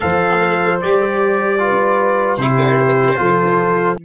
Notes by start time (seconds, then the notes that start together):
0.00 F3 A4 C5 F5
0.81 G3 G4 D5
1.58 F4 B4
2.37 C3 E4 G4 C5
3.15 F3 F4 A4